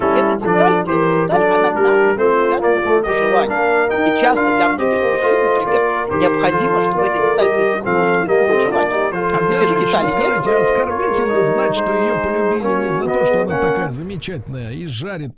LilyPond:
<<
  \new Staff \with { instrumentName = "trumpet" } { \time 4/4 \tempo 4 = 138 a'4 d''4 c''4 d''4 | ais'4 c''4 d''4 dis''4 | f''4 g''4 f''4 dis''4~ | dis''4 d''4 c''2 |
d''4 dis''4 f''4 dis''4 | d''4 c''2 f''4 | dis''4 cis''2 c''4~ | c''4 cis''4 dis''4 fis''4 | }
  \new Staff \with { instrumentName = "horn" } { \time 4/4 e'4 a'4 ais'4 a'4 | g'4 f'2 ais'4~ | ais'2. c''4~ | c''4 ais'2 a'4 |
ais'2 a'4 g'4 | f'8 g'8 a'2 ais'4 | c''4 ais'2 gis'4~ | gis'4 fis'4. gis'8 ais'4 | }
  \new Staff \with { instrumentName = "trombone" } { \time 4/4 cis'4 d'4 g'4 d'4~ | d'4 c'4 ais8 a8 g'4 | d'4 dis'4 f'4 g'4 | f'2 g'4 f'4~ |
f'4 g'4 c'4 ais8 c'8 | d'8 dis'8 f'2.~ | f'2 dis'2~ | dis'4 cis'4 b4 cis'4 | }
  \new Staff \with { instrumentName = "tuba" } { \time 4/4 g4 f4 e4 fis4 | g4 a4 ais8 a8 g4 | ais4 dis'4 d'4 c'8 ais8 | a4 ais4 dis4 f4 |
ais8 a8 g4 f4 g8 a8 | ais4 f2 cis'4 | a4 ais8 gis8 g4 gis4~ | gis4 ais4 b4 ais4 | }
>>